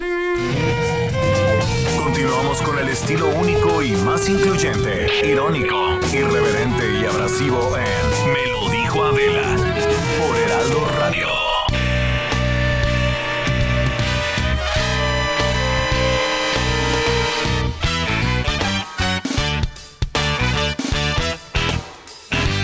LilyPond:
\new Staff \with { instrumentName = "violin" } { \time 4/4 \tempo 4 = 108 f'4 ais'4 c''4 ais'4~ | ais'4. gis'16 g'16 gis'4 g'4~ | g'4 gis'4 fis'4 gis'4 | fis'2 b'4. ais'8 |
gis'4 fis'8 gis'8 ais'4. d''8 | dis''4 d''2.~ | d''2 dis''4 d''4 | c''2 ais'2 | }